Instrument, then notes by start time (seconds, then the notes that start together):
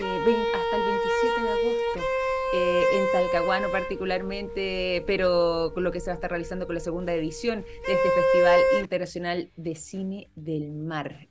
violin
0.00 A#4
1.97 C5
3.92 A#4
7.84 C5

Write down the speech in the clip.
hasta el 27 de agosto. Eh, en Talcahuano particularmente, pero con lo que se va a estar realizando con la segunda edición de este Festival Internacional de Cine del Mar.